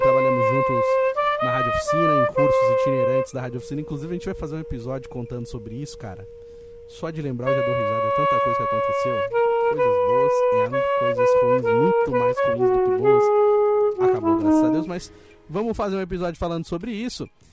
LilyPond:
\new Staff \with { instrumentName = "saxophone" } { \time 4/4 \tempo 4 = 129 c''2~ c''8 d''8 dis''4 | d''4 c''2 ais'4~ | ais'1~ | ais'1 |
cis''1 | ais'4 b'2 cis''4 | b'4 ais'4 b'8 cis''8 fis'4 | gis'2 fis'8 e'8 dis'4 | }